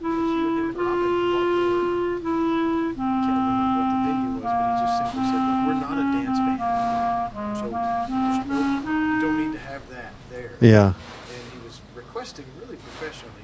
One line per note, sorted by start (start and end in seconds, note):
0.00 0.73 E4
0.75 2.21 F4
2.21 2.94 E4
2.94 4.41 C4
4.41 5.12 A#3
5.12 5.85 C4
5.88 6.23 C#4
6.23 6.57 C4
6.57 7.30 A#3
7.31 7.68 G#3
7.70 8.07 A#3
8.07 8.43 C4
8.45 8.82 C#4
8.82 9.55 D#4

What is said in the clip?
you and him and Robin. He walked over. I Can't remember what the venue was, but he just simply said, "Look, we're not a dance band, so there's no. You don't need to have that there." yeah, And he was requesting really professionally.